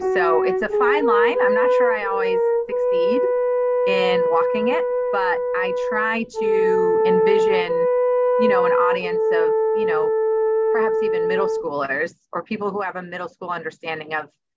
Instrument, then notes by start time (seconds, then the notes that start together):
horn
0.00 F#4
0.69 G#4
1.00 A#4
1.32 B4
2.01 A#4
2.68 B4
6.34 A4
7.66 B4
9.00 A4